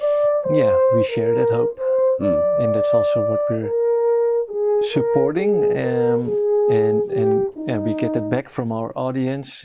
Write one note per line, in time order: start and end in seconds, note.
0.00 0.44 D5
0.44 1.08 C5
1.08 1.74 A#4
1.77 2.20 C5
2.20 3.62 D5
3.62 4.48 A#4
4.48 4.90 G#4
4.90 5.34 A#4
5.35 5.79 G#4
5.80 6.23 A#4
6.23 7.07 G#4
7.07 7.51 G4
7.55 8.43 D#4